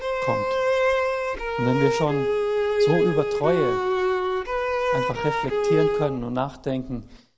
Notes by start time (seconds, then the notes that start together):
0.00 C5
1.38 A#4
2.07 G#4
3.43 F#4
4.45 B4
5.14 A#4
5.49 G#4